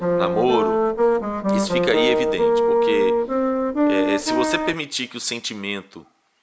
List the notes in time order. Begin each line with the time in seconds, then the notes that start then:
0.00 F3
0.46 A3
0.96 A#3
1.20 G#3
1.43 G3
1.68 F3
1.90 D#3
2.36 A#3
3.27 C4
3.74 D4
4.25 D#4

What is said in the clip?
namoro. Isso fica aí evidente, porque é, se você permitir que o sentimento